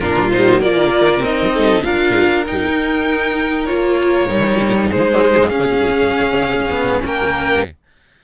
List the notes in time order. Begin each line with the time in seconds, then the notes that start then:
0.00 A#2 D4 F4 A#4
0.30 D#4 C5
0.60 A#3 F4 A#4 D5
1.19 C4 D#4 D#5
1.54 A4
1.82 D4 F4 A#4 F5
2.46 D#4 G5
3.65 A#3 F4 C#5
4.27 G3 D#4
4.88 G#3 G#4 C5
5.48 C#4 F5
6.70 B3
7.05 A#3 A#4 G5